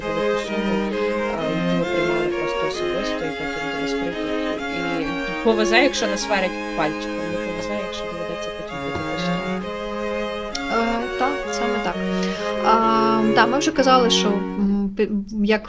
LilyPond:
<<
  \new Staff \with { instrumentName = "violin" } { \time 4/4 \tempo 4 = 131 dis''2 c''4 dis''4 | f''4 cis''4 dis''4 f''4~ | f''4 dis''4 f''4 g''4 | gis''1~ |
gis''4 dis''2 f''4~ | f''4 dis''2 f''4 | fis''4 f''4 dis''2 | cis''2 ais'2 | }
  \new Staff \with { instrumentName = "violin" } { \time 4/4 c''4 ais'4 gis'8 ais'8 c''4~ | c''4 ais'4 gis'2~ | gis'2. cis''4~ | cis''4 c''8 ais'8 c''2~ |
c''2. cis''4~ | cis''4 c''2 cis''4~ | cis''2. c''4 | gis'2 fis'2 | }
  \new Staff \with { instrumentName = "viola" } { \time 4/4 gis'4 dis'2 c'4 | f'4. fis'8 f'8 dis'8 cis'4~ | cis'4 dis'4 cis'4. dis'8 | f'4 dis'8 cis'8 dis'2~ |
dis'4 gis'2.~ | gis'1 | fis'4 gis'4 ais'4 gis'8 fis'8 | f'2 cis'2 | }
  \new Staff \with { instrumentName = "cello" } { \time 4/4 gis4 g4 gis4 a16 f8. | a4 ais4 c'4 cis'4~ | cis'4 c'4 cis'8 c'8 ais4 | gis1~ |
gis2. cis8 dis8 | f8 fis8 gis2 cis'8 c'8 | ais4 gis4 fis4 gis4 | cis2 fis2 | }
>>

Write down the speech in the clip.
велику суму, е, які ви приймали просто особисто, і потім до вас прийдуть. І, і повезе, якщо насварять пальчиком, не повезе, якщо доведеться потім платити штрафи. Е, та, саме так. А, та, ми вже казали, що як